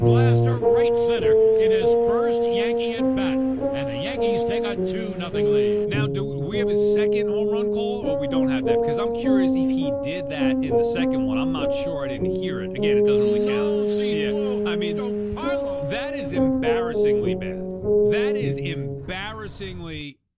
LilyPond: \new Staff \with { instrumentName = "tuba" } { \time 4/4 \tempo 4 = 101 ais,4 ais4 a4 ais4~ | ais4 c'4 cis'4 ais4 | fis4 gis4 cis4 gis4~ | gis4. cis'8 c'8 ais4 c'8~ |
c'8 cis'4 c'8 ais8 c'4 cis'8~ | cis'8 fis4 gis2~ gis8~ | gis2 cis'4. c'8 | ais8 gis8 fis4 gis4 cis4 | }